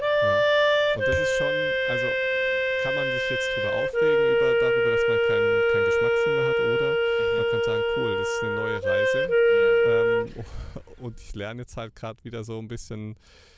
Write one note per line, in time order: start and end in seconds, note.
0.00 0.98 D5
0.98 3.91 C5
3.92 8.80 A#4
8.82 9.28 C5
9.28 10.26 A#4